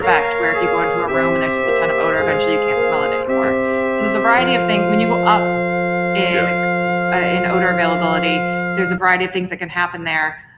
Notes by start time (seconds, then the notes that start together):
0.00 A#3 A#4 C#5 F5
0.54 G#4
1.06 C4 G4 C5 E5
1.64 A#3
2.15 G#3 G#4 F5
2.74 A#3
3.26 C4 G4 E5
4.35 F3 A4 F5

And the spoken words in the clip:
effect, where if you go into a room and there's just a ton of odor, Yeah. eventually you can't smell it anymore. So there's a variety of things when you go up in uh, in odor availability. There's a variety of things that can happen there.